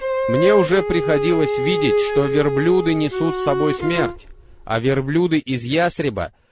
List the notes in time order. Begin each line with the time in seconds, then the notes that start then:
0.00 C5
0.69 G#4
3.10 F#4
3.80 F4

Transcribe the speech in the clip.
мне уже приходилось видеть, что верблюды несут с собой смерть, а верблюды из ястреба